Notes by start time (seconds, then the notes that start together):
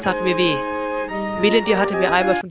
0.00 G#3 D#4 C5 G#5
1.08 G3 D#5 A#5
1.35 G#3 F4
1.63 A#3 G4 D5
1.87 C4 D#5 G#5
2.17 D4 F4 F5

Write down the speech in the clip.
tat mir weh. Melindir hatte mir einmal von